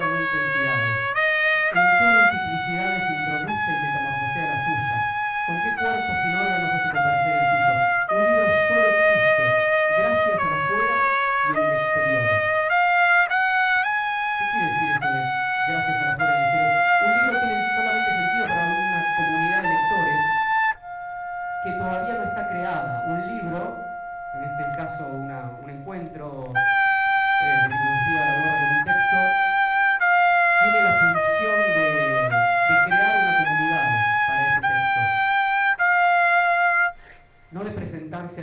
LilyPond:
\new Staff \with { instrumentName = "trumpet" } { \time 4/4 \tempo 4 = 52 cis''4 dis''8 f''8 fis''4 gis''4~ | gis''4 fis''4 f''4 dis''4~ | dis''4 cis''4 dis''4 f''8 fis''8 | gis''4 fis''4 f''4 fis''4 |
gis''4 a''4 f''2~ | f''2. g''4 | gis''4 g''4 f''4 dis''4 | f''8 g''8 gis''4 g''4 f''4 | }